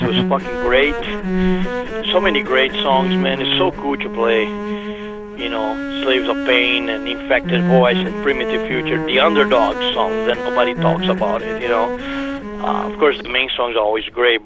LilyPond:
\new Staff \with { instrumentName = "cello" } { \time 4/4 \tempo 4 = 145 fis4 b4 ais8 gis8 fis4 | b8 a8 gis4 a8 gis8 fis4 | cis4 gis2.~ | gis4 cis'2.~ |
cis'2 f4 fis8 gis8 | a4 dis4 gis4 cis'8 b8 | a4 b4 e8 fis8 gis8 a8 | b4 cis'4 gis2 | }